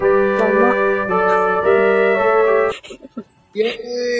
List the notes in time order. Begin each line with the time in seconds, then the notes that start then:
0.00 G3 G4 B4 D5
1.06 F#3 A4 D5
1.63 G3 A#4 E5
2.14 A3 A4 C#5
2.46 G4